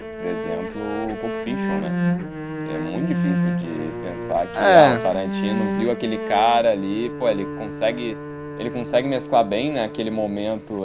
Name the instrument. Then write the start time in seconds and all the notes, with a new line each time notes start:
cello
0.00 A3
0.72 A#3
1.11 A3
1.47 G3
1.82 F3
2.22 D#3
2.93 F3
3.63 A#2
4.37 A#3
4.75 A3
5.13 G3
5.86 A3
6.62 D3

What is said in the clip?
por exemplo, o Pulp Fiction, né? É muito difícil de pensar que É. ah, o Tarantino viu aquele cara ali, pô, ele consegue, ele consegue mesclar bem, né, aquele momento